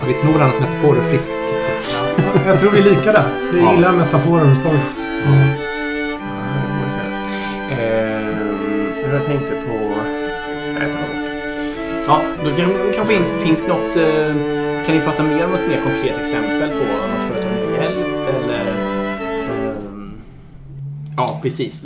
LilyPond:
<<
  \new Staff \with { instrumentName = "violin" } { \time 4/4 \tempo 4 = 97 c''4 b'4 c''4 d''8 e''16 f''16 | e''4 g''2 a''4 | g''4 fis''4 g''2~ | g''4 e''2. |
fis''2. e''4 | d''2 cis''4 fis''4~ | fis''4 g''4 fis''4 e''4 | d''2 e''2 | }
  \new Staff \with { instrumentName = "violin" } { \time 4/4 a'4. gis'8 a'4 g'4~ | g'1 | a'2 b'2~ | b'4 a'2.~ |
a'1 | b'2 a'2~ | a'1~ | a'8 g'8 fis'4 b'4 a'8 g'8 | }
  \new Staff \with { instrumentName = "viola" } { \time 4/4 e'2. d'4 | c'4 d'8 c'8 d'4 c'8 d'8 | e'4 d'2.~ | d'4 cis'2. |
d'2. e'4 | fis'4 e'2 d'4~ | d'4 e'4 d'4 cis'8 b8 | a4 d'2 cis'4 | }
  \new Staff \with { instrumentName = "cello" } { \time 4/4 a4 e4 a4 b4 | c'4 b2 c'4 | cis'4 d'4 g2~ | g4 a2. |
d'4 d4 d'4 cis'4 | b4 gis4 a4 d4 | d'4 cis'4 d'4 a8 g8 | fis8 e8 d4 g4 a4 | }
>>